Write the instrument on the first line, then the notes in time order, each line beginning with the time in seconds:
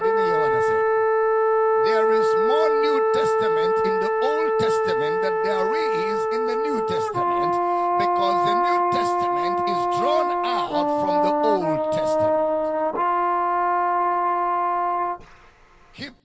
trombone
0.00 A4
7.13 F4
10.70 D4
11.59 D#4
12.96 F4